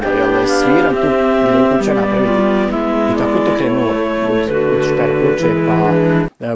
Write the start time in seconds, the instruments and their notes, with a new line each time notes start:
0.00 cello B3, viola D4, clarinet G4 G5
0.48 clarinet F5
0.90 cello C4, viola C4, clarinet E5
1.79 cello G3, viola B3, clarinet D5
2.24 clarinet F4
2.69 cello G#3, clarinet E4 E5
3.15 clarinet D5
3.58 cello A3, viola A3, clarinet C#5
4.48 cello D3, clarinet F#4 B4
5.38 cello E3, viola G#3, clarinet E4
5.82 clarinet D4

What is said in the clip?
da, jel, da je sviram tu gitaru koju ću ja napraviti. I tako je to krenulo, od, od šperploče, pa uh,